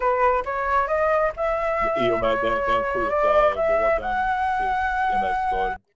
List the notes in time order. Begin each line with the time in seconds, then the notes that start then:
0.00 B4
0.45 C#5
0.87 D#5
1.36 E5
2.22 C#5
3.09 D5
3.55 E5
4.01 F#5